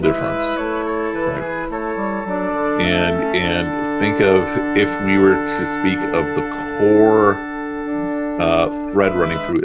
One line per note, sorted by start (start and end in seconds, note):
0.00 0.56 G#3
0.00 2.25 E4
0.00 0.85 B4
0.00 0.56 E5
0.56 1.12 A3
0.56 1.12 C#5
0.85 1.39 A4
1.12 1.68 E3
1.12 1.70 B4
1.39 1.67 G#4
1.69 1.96 A3
1.69 9.00 A4
1.69 2.27 C#5
1.96 2.24 G3
2.24 2.52 F#3
2.24 3.09 D4
2.24 2.83 D5
2.53 2.80 D3
2.80 3.36 A3
2.80 3.38 E5
3.09 3.37 C#4
3.37 7.84 D3
3.37 9.53 D4
3.37 8.98 F#5
7.84 8.97 D4
8.98 9.53 G#3
8.98 9.53 B4
8.98 9.53 E5